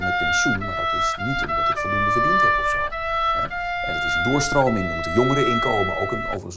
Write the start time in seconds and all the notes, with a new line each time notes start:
0.00 F5
0.60 E5
1.17 F5
1.47 E5
1.75 D5
2.90 E5
3.50 F5
4.65 E5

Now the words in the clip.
met pensioen, maar dat is niet omdat ik voldoende verdiend heb of zo. Hè. En dat is een doorstroming, er moeten jongeren inkomen. Ook een, overigens